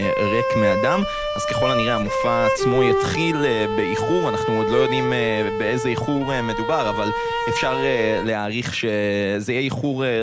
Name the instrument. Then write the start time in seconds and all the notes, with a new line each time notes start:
violin
0.00 C5
1.01 D5
2.07 C5
2.58 G4
3.12 A4
6.20 A#4